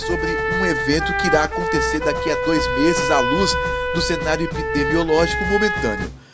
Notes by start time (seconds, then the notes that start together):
0.00 A4
0.98 G4
1.50 A4
1.99 B4
4.53 A4
5.07 G#4